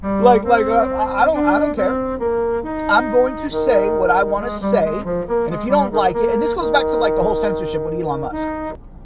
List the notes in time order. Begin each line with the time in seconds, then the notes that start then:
0.02 G3
0.44 C4
1.33 D4
1.76 C4
2.19 A#3
2.63 D#4
3.51 D#3
4.38 G#3
4.60 G3
4.84 G#3
5.04 F3
5.27 A#3
5.49 G#3
5.68 G3
5.91 D#3
6.12 A#3
6.58 D#3
8.31 D#4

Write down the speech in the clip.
like like uh, I don't I don't care. I'm going to say what I want to say. And if you don't like it, and this goes back to like the whole censorship with Elon Musk.